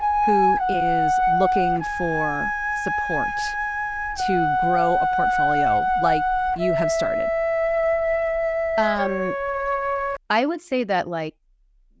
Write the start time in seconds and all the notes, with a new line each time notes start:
0.00 G#5
0.58 F#5
1.79 G#5
4.16 F#5
6.58 E5
8.97 C#5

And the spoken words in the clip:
who is looking for support to grow a portfolio like you have started? Um I would say that like